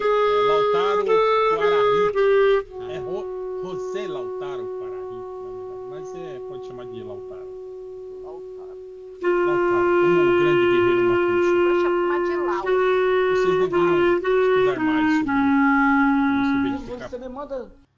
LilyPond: \new Staff \with { instrumentName = "clarinet" } { \time 4/4 \tempo 4 = 114 gis'2 a'4 gis'4 | g'4 fis'2.~ | fis'1~ | fis'1~ |
fis'4. f'2~ f'8~ | f'1 | fis'2 f'4 fis'4 | dis'4 cis'2. | }